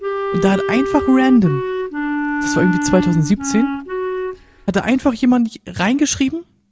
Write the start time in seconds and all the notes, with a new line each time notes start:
0.00 G4
1.41 F#4
1.89 D4
3.34 C#4
3.85 F#4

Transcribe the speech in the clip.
Und da hat einfach random, das war irgendwie 2017, hat da einfach jemand reingeschrieben,